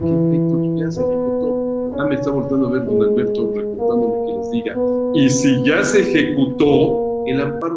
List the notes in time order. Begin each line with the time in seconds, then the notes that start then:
0.00 E3
0.96 B3
1.92 C#4
2.85 G#3
3.78 A#3
4.74 B3
6.68 A#3